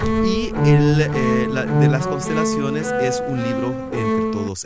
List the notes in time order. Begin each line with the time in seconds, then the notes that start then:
0.00 A3
0.57 D3
1.13 A3
1.69 D3
1.97 F#3
2.25 A3
2.82 B3
3.36 C4
3.95 A3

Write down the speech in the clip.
y el, eh, de las constelaciones es un libro de entre todos